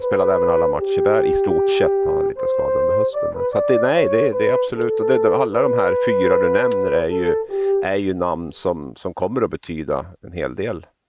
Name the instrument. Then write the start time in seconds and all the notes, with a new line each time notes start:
horn
0.00 B4
0.77 G4
2.35 C5
3.13 D5
3.34 B4
3.52 D5
3.93 C#5
4.31 B4
4.74 A4
5.51 B4
7.08 A4
7.49 G4